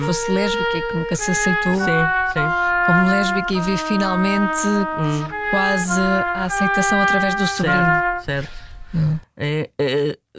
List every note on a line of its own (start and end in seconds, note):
0.00 1.18 A#4
1.18 1.77 G#4
1.78 2.34 F#4
2.34 3.52 F4
3.52 5.29 D#4
5.30 5.87 G#4
5.87 6.45 F4
6.48 7.65 G4
7.65 8.24 F4